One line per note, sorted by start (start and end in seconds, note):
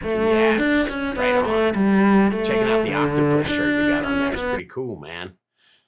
0.03 0.57 A3
0.57 0.86 D4
0.88 1.16 C#4
1.16 1.44 B3
1.44 1.73 A3
1.75 2.31 G3
2.31 2.87 A3
2.87 3.45 D3
3.47 4.03 D4
4.03 4.32 C#4
4.34 4.59 B3